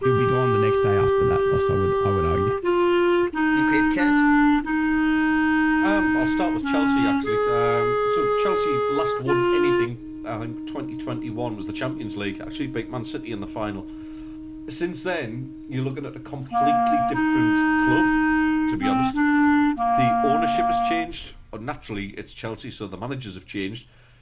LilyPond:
\new Staff \with { instrumentName = "clarinet" } { \time 4/4 \tempo 4 = 91 g'1 | f'4 dis'4 d'4 dis'4~ | dis'2 cis'4 gis'4~ | gis'2 f'4 dis'4~ |
dis'1~ | dis'1~ | dis'4 ais4 dis'2~ | dis'8 c'8 d'4 ais2 | }